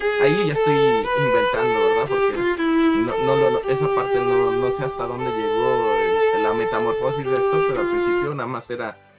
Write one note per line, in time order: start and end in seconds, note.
0.00 0.49 G#4
0.54 1.03 A4
1.03 1.55 B4
1.55 2.06 A4
2.07 2.33 G4
2.35 2.57 F4
2.57 3.09 E4
3.11 3.62 A4
3.62 5.17 G4
5.18 7.23 A4
7.23 7.75 G4
7.76 8.28 F4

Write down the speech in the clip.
ahí ya estoy inventando, ¿verdad? Porque no, no lo, esa parte no, no sé hasta dónde llegó el- la metamorfosis de esto, pero al principio nada más era